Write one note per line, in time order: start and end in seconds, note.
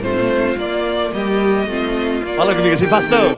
0.00 0.56 A3
0.00 0.57 C4
0.00 1.14 F4
0.00 0.57 C5
0.56 1.11 A#3
0.56 1.69 A#3
0.56 1.12 D5
1.12 1.66 G3
1.12 1.69 G4
1.12 2.24 D#5
1.66 2.21 A3
1.66 2.22 C4
1.66 2.80 F4
2.22 3.05 A#3
2.22 2.78 A#3
2.22 2.80 D5
2.80 3.34 D#3
2.80 3.08 G4
2.80 3.34 G5
3.07 3.34 C4
3.07 3.34 A4